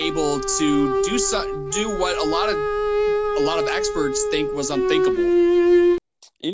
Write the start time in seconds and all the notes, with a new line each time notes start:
0.00 G4
1.70 G#4
4.72 F#4
5.15 F4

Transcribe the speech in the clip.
able to do so, do what a lot of a lot of experts think was unthinkable? You